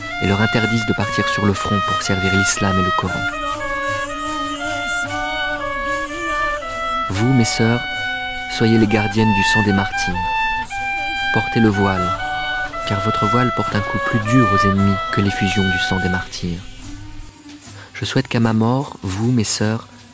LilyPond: \new Staff \with { instrumentName = "oboe" } { \time 4/4 \tempo 4 = 118 f''2 cis''4 dis''4 | f''4 dis''4 f''8 dis''8 cis''4 | dis''4 f''4 fis''4 cis''4 | d''4 e''4 fis''2~ |
fis''4. g''8 a''4 fis''8 g''8 | a''4 g''2 fis''8 e''8 | fis''4 e''2 cis''4 | d''4 e''4 fis''2 | }